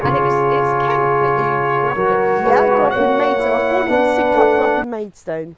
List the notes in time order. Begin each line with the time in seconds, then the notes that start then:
0.00 C#3 F4 G#4 C#5
1.95 F#3 F#4 A#4
2.42 G#3 B4
2.90 A#3 C#5 F#5
3.39 E4
3.88 B3 D4 B4
4.34 A3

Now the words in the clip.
and it was it's Kent that you grew up in. Yeah, I grew up in Maidstone. I was born in Sidcup, grew up in Maidstone.